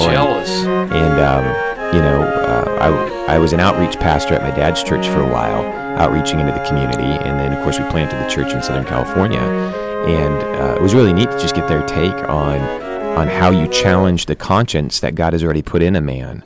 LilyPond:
<<
  \new Staff \with { instrumentName = "clarinet" } { \time 4/4 \tempo 4 = 136 cis''4. dis''8 f''4 g''4 | gis''4 f''4 dis''4 cis''4 | dis''4 f''2 dis''4~ | dis''4 f''2.~ |
f''2 gis''4 f''4 | fis''8 f''8 dis''2.~ | dis''4 f''2. | cis''4 e''2 dis''4 | }
  \new Staff \with { instrumentName = "flute" } { \time 4/4 gis'4 ais'8 c''8 cis''2 | dis''4. cis''8 c''4 ais'4 | gis'2 ais'2 | gis'1~ |
gis'1 | cis''2 c''2~ | c''4 cis''2. | gis'4 fis'8 gis'8 ais'4 b'4 | }
  \new Staff \with { instrumentName = "horn" } { \time 4/4 f'4 fis'4 gis'4 ais'4 | gis'2~ gis'8 fis'8 f'4 | dis'4 cis'2. | c'4 cis'2.~ |
cis'2 dis'4 cis'8 dis'8 | cis'4 ais'4 gis'2~ | gis'1 | e'8 dis'8 cis'4 fis'2 | }
  \new Staff \with { instrumentName = "cello" } { \time 4/4 cis'4 fis4 cis'4 a8 ais8 | c'4 cis'4 gis4 ais4 | c'4 cis'4 ais4 fis4 | gis4 cis2.~ |
cis4 cis'4 c'4 cis'8 c'8 | ais8 gis8 fis4 gis2~ | gis4 cis2. | cis'8 b8 ais8 gis8 fis4 b4 | }
>>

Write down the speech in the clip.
I'm and- jealous. And, um, you know, uh, I I was an outreach pastor at my dad's church for a while, outreaching into the community, and then of course we planted the church in Southern California, and uh, it was really neat to just get their take on on how you challenge the conscience that God has already put in a man.